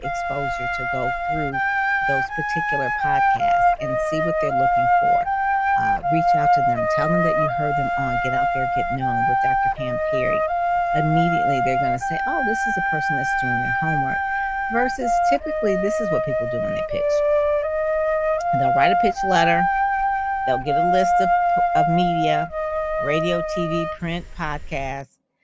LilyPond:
\new Staff \with { instrumentName = "flute" } { \time 4/4 \tempo 4 = 80 f''2 g''4 gis''4 | g''8 f''8 dis''4 f''4 g''4 | f''4 dis''4 f''2 | g''4 dis''4 f''2 |
g''1 | f''8 dis''2 d''4 dis''8~ | dis''8 f''4 g''2 f''8~ | f''2 dis''2 | }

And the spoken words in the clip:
exposure to go through those particular podcasts and see what they're looking for uh, reach out to them, tell them that you heard them on Get Out There, Get Known with Dr. Pam Perry. Immediately, they're going to say, Oh, this is a person that's doing their homework. Versus typically, this is what people do when they pitch. They'll write a pitch letter, they'll get a list of, of media, radio, TV, print, podcasts.